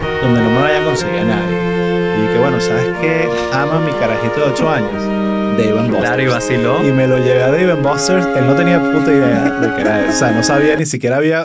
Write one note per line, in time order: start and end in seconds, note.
0.00 0.97 D#3
0.00 0.97 F#4
0.00 1.47 A#4
0.00 0.97 D#5
0.97 2.94 F3
0.97 4.91 F4
0.97 2.94 C5
1.47 2.93 A4
2.93 3.92 A#3
2.93 5.89 A#4
2.93 4.91 D5
3.93 4.91 G#3
4.91 5.89 G3
4.91 7.87 D#4
4.91 5.90 D#5
5.90 7.87 G#3
5.90 10.79 G#4
5.90 7.84 C5
7.84 9.81 C#4
7.84 9.83 C#4
7.84 9.31 F5
9.34 9.81 F#5
9.81 10.79 C4
9.81 10.79 D#4
9.81 10.79 G#5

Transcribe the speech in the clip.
donde no me vaya a conseguir a nadie. Y que bueno, ¿sabes qué? Ama a mi carajito de 8 años. Dave and Buster's. Claro, y vaciló. Y me lo llevé a Dave and Buster's. Él no tenía puta idea de qué era eso. O sea, no sabía ni siquiera había...